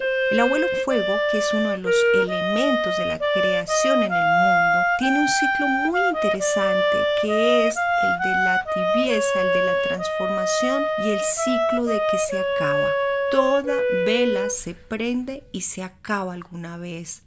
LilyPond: \new Staff \with { instrumentName = "clarinet" } { \time 4/4 \tempo 4 = 132 c''2 d''2 | ais'4 dis''2 d''4 | dis''4 f''2 g''4~ | g''4 f''8 dis''8 d''2 |
dis''4 f''4 fis''4 dis''4 | cis''2 dis''2~ | dis''4 e''4 dis''4 cis''4~ | cis''2 b'2 | }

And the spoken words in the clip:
El abuelo fuego, que es uno de los elementos de la creación en el mundo, tiene un ciclo muy interesante que es el de la tibieza, el de la transformación y el ciclo de que se acaba. Toda vela se prende y se acaba alguna vez.